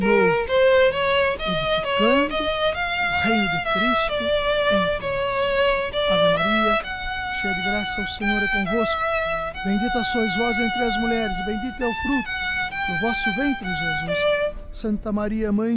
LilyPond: \new Staff \with { instrumentName = "violin" } { \time 4/4 \tempo 4 = 132 ais'4 c''4 cis''4 dis''4 | cis''4 dis''4 f''2 | e''4 d''2 cis''4~ | cis''4 d''4 e''4 fis''4~ |
fis''2 g''4 e''4~ | e''4 fis''2.~ | fis''2 a''4 fis''4 | g''2 fis''4 d''4 | }